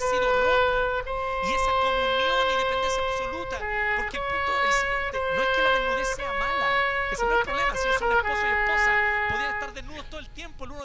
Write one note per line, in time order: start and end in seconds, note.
0.00 1.03 B4
1.06 3.59 C5
3.59 4.11 G#4
4.13 5.13 C#5
5.13 6.15 C5
6.18 7.18 C#5
7.18 7.44 A#4
7.46 7.72 C#5
7.73 7.99 C5
8.00 8.23 A#4
8.23 9.77 G#4